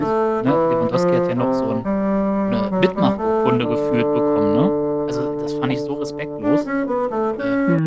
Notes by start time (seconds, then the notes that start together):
0.00 A3
0.45 E3
0.91 F3
1.35 C3
1.84 G3
2.70 F#3
2.94 G3
3.17 A3
3.59 D3
6.41 D4
6.64 C#4
6.86 B3
7.10 A3
7.37 C#4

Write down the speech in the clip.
Also, ne, Lewandowski hat ja noch so, ein, so eine Mitmachurkunde geführt bekommen, ne? Also, das fand ich so respektlos. Äh, mhm.